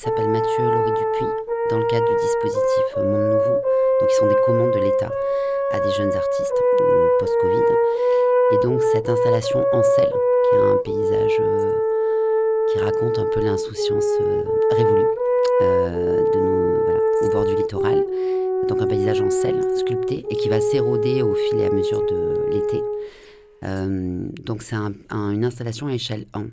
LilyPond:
\new Staff \with { instrumentName = "horn" } { \time 4/4 \tempo 4 = 83 a'2 ais'4. c''8 | cis''4 c''2 cis''4~ | cis''4 b'4 ais'4 b'4 | a'8 b'8 cis''4 b'4 a'4~ |
a'2. gis'4 | a'4 b'4 a'2~ | a'8 g'8 fis'2. | gis'1 | }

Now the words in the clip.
s'appelle Mathieu Laurie Dupuis, dans le cadre du dispositif Monde Nouveau. Donc, ils sont des commandes de l'État à des jeunes artistes euh, post-Covid. Et donc, cette installation en selle, qui a un paysage qui raconte un peu l'insouciance révolue euh, de nos, voilà, au bord du littoral. Donc un paysage en sel sculpté et qui va s'éroder au fil et à mesure de l'été. Euh, donc c'est une installation à échelle 1.